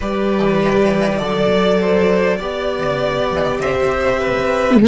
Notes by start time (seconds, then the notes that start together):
0.00 G3 G4 B4 D5
1.18 F#3 A4 D5
1.81 C5
2.37 B3 G4 D5
3.59 C4 C5 E5
4.19 B4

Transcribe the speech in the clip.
ami miatt ilyen nagyon ö, meg akarják őt kapni. Uh-huh.